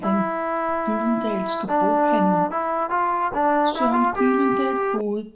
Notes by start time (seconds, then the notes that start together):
0.02 E4
1.68 D4
2.50 E4
2.89 F4
3.34 D4
3.74 E4
3.92 F4
4.15 G4